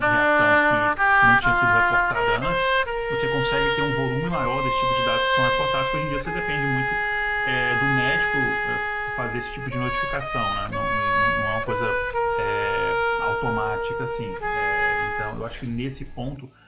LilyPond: \new Staff \with { instrumentName = "oboe" } { \time 4/4 \tempo 4 = 125 d'2 g'4 f'4~ | f'8 ais'8 c''4 ais'2~ | ais'4 c''2.~ | c''4 gis'2.~ |
gis'1~ | gis'16 cis''4 dis''4 cis''4.~ cis''16~ | cis''16 b'4 ais'2~ ais'8.~ | ais'2 gis'2 | }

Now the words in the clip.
reação que não tinha sido reportada antes, você consegue ter um volume maior desse tipo de dados que são reportados, que hoje em dia você depende muito é, do médico é, fazer esse tipo de notificação, né? Não, não é uma coisa é, automática assim. É, então, eu acho que nesse ponto,